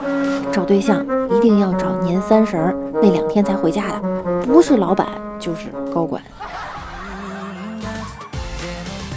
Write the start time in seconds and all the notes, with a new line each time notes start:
0.00 C#4
0.40 C#3
0.82 C#4
1.07 C4
1.28 A#3
1.46 G#3
1.71 F#3
2.12 G#3
2.53 C#3
2.92 D#3
3.40 C#3
3.80 G#3
4.01 F#3
4.23 F3
4.46 D#3
4.64 C#3
4.85 G#3
5.70 C#3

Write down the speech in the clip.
找对象一定要找年三十那两天才回家的，不是老板就是高管。